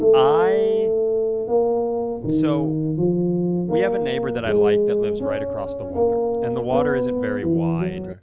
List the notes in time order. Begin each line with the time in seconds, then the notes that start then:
0.00 A3
1.47 A#3
2.23 D#3
2.97 F3
3.68 A#3
4.46 G#3
5.20 C#4
5.94 A#3
6.70 B3
7.42 E3
7.78 F#3